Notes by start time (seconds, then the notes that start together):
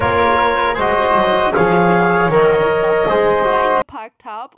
0.00 A#3 F4 A#4 C#5
0.74 G#3 F#4 C5 D#5
1.15 F#3
1.53 F3 G#4 C#5 F5
2.28 D#3 A#4 D#5
3.07 G#3 G#4 C5
3.44 F#4